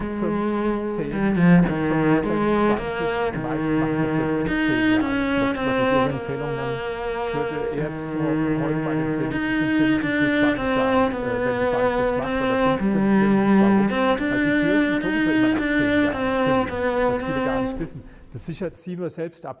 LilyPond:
\new Staff \with { instrumentName = "cello" } { \time 4/4 \tempo 4 = 108 gis2 g8 f8 dis4 | gis4 ais4 dis2 | dis'4 cis'4 c'4 ais4~ | ais2 dis2~ |
dis8. dis'4~ dis'16 d'4 c'4 | b2 c'4 g4~ | g4 c'8 d'4. dis'4 | d'4 c'4 b4 c'4 | }